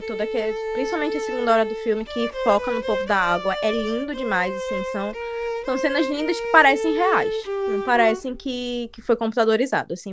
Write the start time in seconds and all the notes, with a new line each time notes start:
0.00 A4
2.06 D5
2.32 C5
2.58 B4
2.82 C5
3.06 D5
4.12 C5
5.13 A#4
5.64 C5
6.17 A#4
6.67 A4
7.45 G4
7.94 F#4